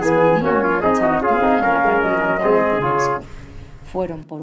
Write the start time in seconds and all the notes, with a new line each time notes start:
0.00 E3 B3 G#4 G#5
0.40 A#3 C#4 F#4 C#5
0.63 F4
0.80 C4 D#4 G#4 D#5
1.02 F#4
1.20 C#4 F4 G#4 F5
1.42 C4 D#4
1.60 A#3 C#4 A#4
1.82 G#3
2.01 F#3 D#5
2.42 G#3 C4 G#4
2.78 C#3 F4 C#5